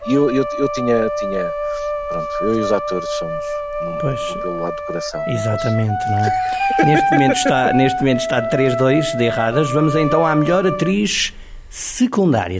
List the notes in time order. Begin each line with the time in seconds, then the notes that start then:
0.00 D5
5.11 E5
5.85 F#5
6.58 G5
7.31 F#5
8.05 E5
9.49 D5